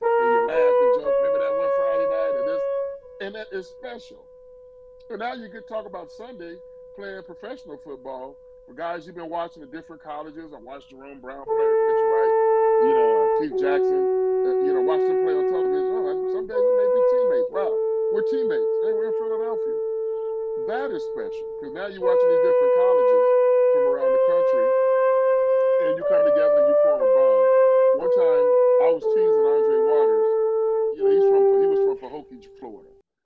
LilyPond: \new Staff \with { instrumentName = "horn" } { \time 4/4 \tempo 4 = 60 ais'8 b'8 cis''2 b'4~ | b'1~ | b'2.~ b'8 a'8~ | a'4. fis'2~ fis'8~ |
fis'8 b'4 a'2~ a'8~ | a'2 b'2 | c''2 d''4 c''4 | b'4 a'2 g'4 | }